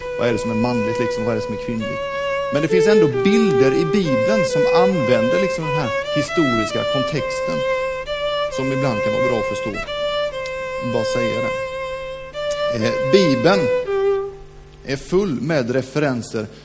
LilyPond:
\new Staff \with { instrumentName = "violin" } { \time 4/4 \tempo 4 = 134 b'1 | cis''2 a'4 g'4~ | g'4 c''4 b'4 c''4~ | c''8 b'8 cis''8 d''8 e''4 d''4 |
c''2 d''4 c''4~ | c''4.~ c''16 e''16 d''4 c''4~ | c''2.~ c''8 d''8~ | d''8 c''4. b'4 g'4 | }